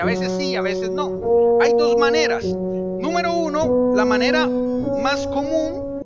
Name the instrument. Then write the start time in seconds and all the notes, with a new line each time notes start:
tuba
0.01 F#3
1.22 A#3
2.41 F#3
3.62 B3
4.82 C#4